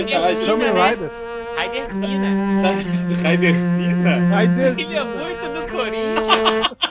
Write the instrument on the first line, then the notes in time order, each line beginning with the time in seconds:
cello
0.00 A3
0.94 A#3
1.90 G3
2.83 F3
4.73 A#3
5.69 A3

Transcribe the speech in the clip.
Riderzina, Kamen né? Riders. Riderzina. Sabe, Riderzina? Riders. Brilha muito no Corinthians.